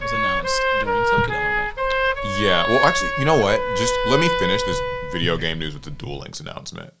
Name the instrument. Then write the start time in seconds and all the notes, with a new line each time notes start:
oboe
0.00 C#5
0.43 C5
0.85 A#4
1.28 G#4
1.76 C5
2.15 C#5
3.46 B4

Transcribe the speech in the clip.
was announced during the Tokyo Dome event. Yeah, well, actually, you know what? Just let me finish this video game news with the Duel Links announcement.